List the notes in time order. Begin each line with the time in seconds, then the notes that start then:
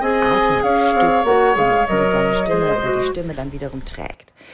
0.00 C4 G#4 D#5 G#5
0.62 C#4 C#5 F5
0.94 C4
1.23 A#3 F#4 F#5
1.53 G#3 G#4 F5
1.86 F#3 A#4 D#5
2.45 G#3 G#4 C5
2.82 F#4